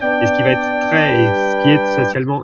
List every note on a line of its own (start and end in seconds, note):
0.00 1.08 B3
0.00 2.14 D4
0.00 1.07 D5
0.00 2.14 G5
1.07 2.14 G3
1.07 2.14 B4